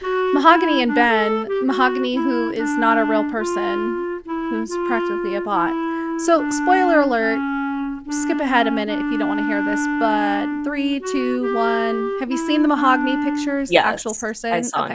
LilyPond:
\new Staff \with { instrumentName = "clarinet" } { \time 4/4 \tempo 4 = 142 fis'4 e'4 d'8 a'4 g'8 | fis'4 e'4 d'2 | f'2 e'4 f'4~ | f'4 e'2 d'4~ |
d'4 cis'2 d'4 | cis'4 d'2.~ | d'2 fis'4 g'4~ | g'4 e'4 d'2 | }